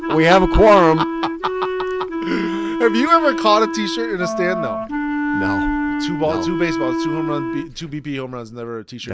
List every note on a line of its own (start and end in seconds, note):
0.00 1.39 E4
1.39 2.08 F#4
2.08 4.17 E4
4.17 4.87 A3
4.89 6.28 D4
6.28 7.67 E4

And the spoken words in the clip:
We have a quorum. Have you ever caught a T-shirt in a stand? though? No. Two ball, No. two baseballs, two home run, B, two BP home runs. Never a T-shirt.